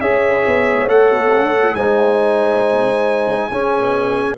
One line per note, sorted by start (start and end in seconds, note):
0.00 0.44 C#4
0.00 0.88 G#4
0.00 1.75 C#5
0.00 0.87 E5
0.46 0.87 B3
0.87 1.74 A3
0.87 1.75 A4
0.87 1.74 F#5
1.74 3.49 G#3
1.74 3.51 D#4
1.74 3.50 C5
1.74 4.34 G#5
3.50 4.34 C#4
3.50 4.34 G#4